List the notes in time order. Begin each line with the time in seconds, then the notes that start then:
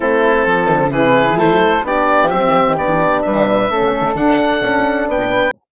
0.00 A3 C4 E4 A4
0.44 F3 A4
0.90 E3 E4 G#4 B4
1.36 A3 A4 C5
1.83 B3 D4 G4 D5
2.29 C4 E5
2.77 B3 D4 D5
3.21 G3 B4 E5
3.69 A3 C#4 A4
4.14 D4 F#5
4.60 C#4
5.08 B3 B4 G5